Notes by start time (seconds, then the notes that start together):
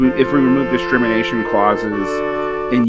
0.01 F3 F4 A4 C5
1.43 D#3
1.89 D3 F#4 D5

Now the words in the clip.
we if we remove discrimination clauses in